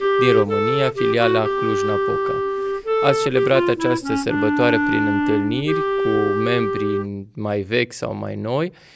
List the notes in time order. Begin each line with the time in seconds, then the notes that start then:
0.00 G4
0.46 A4
0.94 G4
1.17 F#4
1.41 G4
2.83 A4
3.32 G4
3.51 F4
3.76 E4
4.01 C#4
4.26 D4
5.64 G4